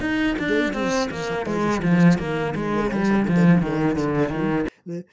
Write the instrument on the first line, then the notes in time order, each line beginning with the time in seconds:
cello
0.00 D#4
0.39 D4
0.73 C4
1.10 A#3
1.46 G#3
1.82 F3
2.18 A#3
2.55 G#3
2.91 G3
3.27 F3
3.61 D#3
3.95 D3
4.29 D#3